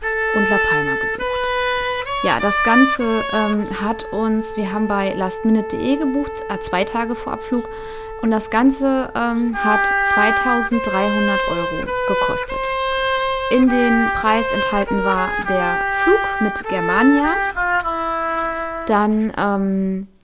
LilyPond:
\new Staff \with { instrumentName = "oboe" } { \time 4/4 \tempo 4 = 101 a'2 b'4. cis''8 | d''4 cis''4 a'2~ | a'1~ | a'1 |
g'2 c''2 | b'4 c''2 g'4 | c''4 ais'8 gis'8 g'2 | a'4 g'8 f'8 e'2 | }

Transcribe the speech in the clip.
und La Palma gebucht. Ja, das Ganze ähm, hat uns, wir haben bei lastminute.de gebucht, äh, zwei Tage vor Abflug, und das Ganze ähm, hat 2300 Euro gekostet. In den Preis enthalten war der Flug mit Germania, dann ähm,